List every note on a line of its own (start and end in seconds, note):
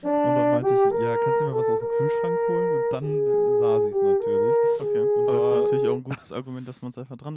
0.03 0.61 D4
0.61 0.90 G4
0.90 1.50 A#4
1.52 1.80 A4
1.80 3.00 A#4
3.02 3.91 G#4
3.91 4.20 G4
4.20 4.78 A#4
4.78 5.98 G#4